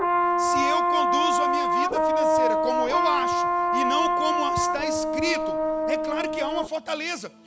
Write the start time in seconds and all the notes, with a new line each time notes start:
0.00 F4
1.93 D#4
2.91 F4
4.77 D#4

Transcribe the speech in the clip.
Se eu conduzo a minha vida financeira como eu acho e não como está escrito, é claro que há uma fortaleza.